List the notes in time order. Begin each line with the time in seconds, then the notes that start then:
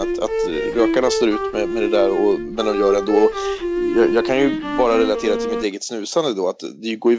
0.00 F4
0.27 A4
0.52 A#4
0.76 E4
1.03 A4
1.31 G4
1.53 F4
2.58 G4
3.08 A4
3.32 G4
3.60 F4
4.34 D#4
4.61 D4
4.87 C4
5.13 A#3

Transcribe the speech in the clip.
Att, att rökarna står ut med, med det där, och, men de gör det ändå. Jag, jag kan ju bara relatera till mitt eget snusande då, att det går ju